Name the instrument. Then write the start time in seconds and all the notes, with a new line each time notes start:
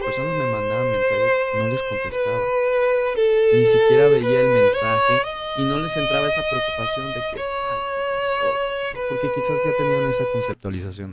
violin
0.00 C5
2.11 B4
3.15 A4
4.22 B4
4.73 C#5
5.23 D#5
7.36 C#5
8.95 B4